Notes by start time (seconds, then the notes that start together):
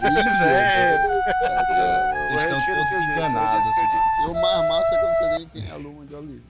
0.00 G5
1.07 F#5
2.12 G#5
3.21 A5
4.32 E5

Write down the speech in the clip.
Pois é. eu- retiro o que eu todos disse, eu enganados, disse que eu mais massa é que eu não sei nem quem é a Luma de oliveira.